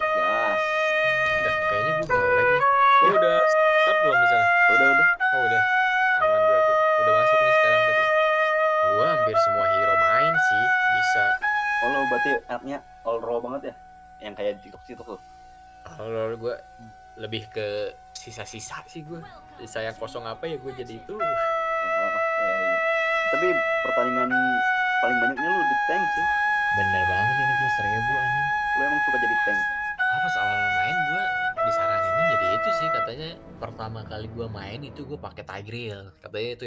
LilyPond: \new Staff \with { instrumentName = "trumpet" } { \time 4/4 \tempo 4 = 58 dis''2 b'8 cis''8 dis''4 | f''4 fis''4 dis''2~ | dis''4 e''4 fis''4 gis''4 | fis''1~ |
fis''1~ | fis''8 e''2. fis''8~ | fis''8 gis''2.~ gis''8~ | gis''4 fis''4. e''4. | }